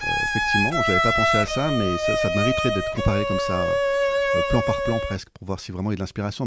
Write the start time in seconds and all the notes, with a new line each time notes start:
0.00 G#5
0.71 E5
1.47 D#5
2.96 C#5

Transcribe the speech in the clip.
effectivement. Je n'avais pas pensé à ça, mais ça, mériterait d'être comparé comme ça, plan par plan presque, pour voir si vraiment il y a de l'inspiration.